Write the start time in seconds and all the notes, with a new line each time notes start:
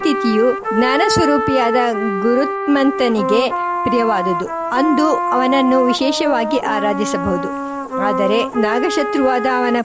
0.00 G4
0.64 A4
1.92 G4
3.16 C4
3.49 F4
4.45 E4
4.75 F4
5.99 D#4
6.63 C#4
7.89 C4
8.54 G#4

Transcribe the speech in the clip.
ತಿಥಿಯು ಜ್ಞಾನ ಸ್ವರೂಪಿಯಾದ ಗುರುತ್ಮಂತನಿಗೆ ಪ್ರಿಯವಾದುದು. ಅಂದು ಅವನನ್ನು ವಿಶೇಷವಾಗಿ ಆರಾಧಿಸಬಹುದು. ಆದರೆ ನಾಗಶತ್ರುವಾದ ಅವನ